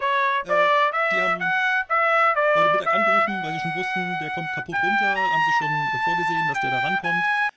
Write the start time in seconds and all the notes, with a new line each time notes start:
0.00 C#5
0.48 D5
0.92 E5
1.39 F#5
1.89 E5
2.35 D5
2.85 E5
3.27 F#5
4.72 G5
5.15 A#5
5.61 A5
6.54 G5
7.03 G#5